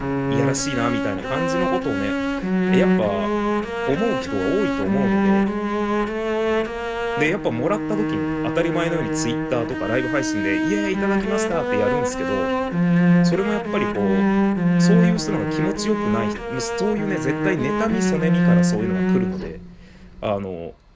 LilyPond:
\new Staff \with { instrumentName = "cello" } { \time 4/4 \tempo 4 = 99 cis4 cis'4 c'4 cis'4 | fis4 gis4 ais8 c'8 cis'4 | g4 gis4 a4 ais4 | dis1 |
dis'2 g8 a8 b4 | c'4 f4 ais8 gis8 g4 | f4 dis4 gis4 ais4 | dis4 gis8 fis8 f4 fis4 | }